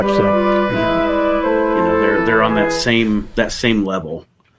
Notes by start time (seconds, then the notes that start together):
0.00 G3 G4 B4 D5
0.31 F4
0.71 G#3 E4 E5
1.07 D5
1.42 A3 C5
1.78 A4
2.12 E3 B4
2.48 G#4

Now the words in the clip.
much so. You know, you know they're they're on that same that same level.